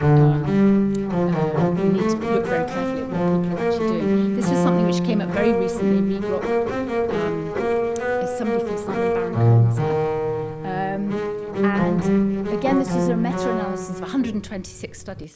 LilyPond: \new Staff \with { instrumentName = "double bass" } { \time 4/4 \tempo 4 = 135 d4 g4. f8 dis8 f8 | g8 a8 ais8 b8 c'4 f4 | ais8 a8 g4 f2 | ais4 g4 gis8 ais8 c'8 ais8 |
gis4 ais4 b4 ais8 gis8 | ais4 ais,4 dis2~ | dis4 gis4 g8 f8 g4 | gis8 fis8 f4 fis2 | }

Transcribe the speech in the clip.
um, uh, we need to look very carefully at what people are actually doing. This was something which came up very recently. Ruigrok um, is somebody from Simon Baron Cohen's lab. Um, and again, this was a meta analysis of 126 studies.